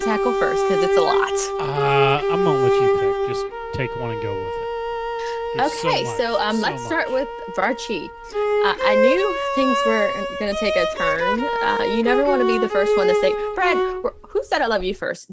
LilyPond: \new Staff \with { instrumentName = "violin" } { \time 4/4 \tempo 4 = 137 g'1 | gis'4 g'2. | ais'1~ | ais'1~ |
ais'2. gis'4 | c''4 cis''2. | dis''4 cis''8 b'8 ais'4. gis'8 | fis'4 gis'2 fis'4 | }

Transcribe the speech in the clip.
tackle first? Because it's a lot. Uh, I'm gonna let you pick. Just take one and go with it. There's okay, much, so, um, let's much. start with Varchi. Uh, I knew things were going to take a turn. Uh, you never want to be the first one to say, Brad, who said I love you first?